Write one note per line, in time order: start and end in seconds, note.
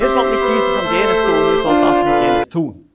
0.00 0.39 C4
0.00 0.82 G4
0.00 2.04 C5
0.00 1.63 E5
0.40 0.81 B3
0.84 1.65 A3
0.84 1.22 A4
1.22 1.63 G4
1.63 2.05 D4
1.63 2.44 F4
1.63 2.44 F5
2.04 2.44 D3
2.04 2.44 B4